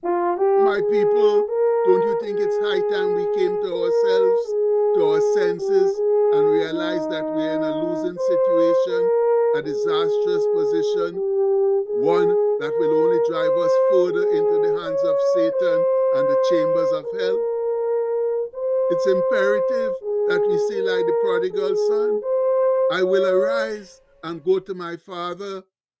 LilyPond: \new Staff \with { instrumentName = "horn" } { \time 4/4 \tempo 4 = 81 f'8 g'8 gis'4 ais'4 gis'4~ | gis'4 ais'4 gis'4. g'8 | gis'4 dis'2 c''4 | ais'4 gis'2 g'4 |
gis'4 ais'4 c''4 gis'4 | cis''4 c''2 ais'4~ | ais'4 c''2 gis'4 | ais'4 gis'4 c''4 cis''4 | }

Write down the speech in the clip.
My people, don't you think it's high time we came to ourselves, to our senses, and realized that we're in a losing situation, a disastrous position, one that will only drive us further into the hands of Satan and the chambers of hell? It's imperative that we see like the prodigal son, I will arise and go to my father,